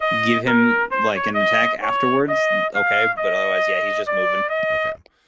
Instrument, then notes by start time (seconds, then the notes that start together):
trumpet
0.00 D#5
0.46 A#4
0.90 C5
1.15 C#5
1.33 D#5
1.80 C#5
2.27 D#5
2.74 F5
3.16 D#5
4.06 D5
4.49 D#5